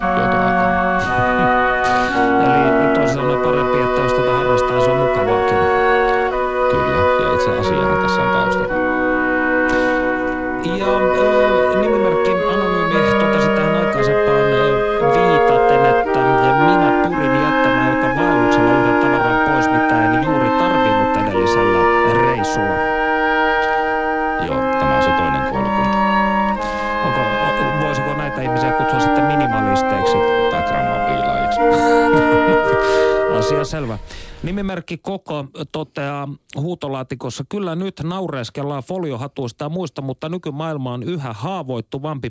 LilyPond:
<<
  \new Staff \with { instrumentName = "flute" } { \time 4/4 \tempo 4 = 57 cis''4 dis''4 fis''8 e''8 dis''4~ | dis''8 e''8 fis''4 dis''4 cis''4 | b'2~ b'16 dis''4 cis''8.~ | cis''16 dis''2 f''4 g''8.~ |
g''16 gis''2 g''4 a''8.~ | a''16 ais''4 g''2 gis''8.~ | gis''16 ais''4 gis''4.~ gis''16 g''4~ | g''4 f''4. dis''4. | }
  \new Staff \with { instrumentName = "oboe" } { \time 4/4 fis'2. b'4~ | b'4 cis''4 b'4~ b'16 ais'8.~ | ais'16 fis'2 b'4 cis''8.~ | cis''4~ cis''16 c''4 cis''8 c''8 ais'8.~ |
ais'16 c''4 ais'2 c''8.~ | c''16 d''4 ais'2 c''8.~ | c''16 cis''4 c''4.~ c''16 ais'4 | c''2 ais'2 | }
  \new Staff \with { instrumentName = "clarinet" } { \time 4/4 ais4 b4 cis'4 fis'4~ | fis'1~ | fis'16 dis'2 fis'4. gis'16~ | gis'16 ais'4 gis'2 g'8 f'16~ |
f'16 dis'4 f'4 dis'4.~ dis'16~ | dis'16 f'4 dis'2~ dis'8.~ | dis'1~ | dis'2 d'4 g'4 | }
  \new Staff \with { instrumentName = "bassoon" } { \time 4/4 fis4 b,4 ais,4 b,4 | b4 ais4 b4~ b16 fis8.~ | fis16 b,2 b4 ais8 gis16~ | gis16 g4 gis4 ais4 dis'8 d'16~ |
d'16 c'4 d'4 dis'4 c'8.~ | c'16 ais4 dis'2 c'8.~ | c'16 g4 gis4.~ gis16 dis'8 d'8 | c'8 ais8 gis4 ais4 dis4 | }
>>